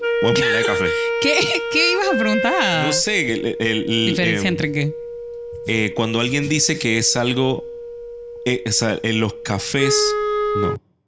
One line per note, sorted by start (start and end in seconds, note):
0.00 2.00 A#4
2.02 3.01 C5
3.01 9.75 A#4
9.75 10.75 G#4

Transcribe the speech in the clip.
Vamos a hablar de café. ¿Qué, qué ibas a preguntar? No sé. El, el- el- ¿Diferencia eh, entre qué? eh, cuando alguien dice que es algo... eh, o sea, en los cafés... No.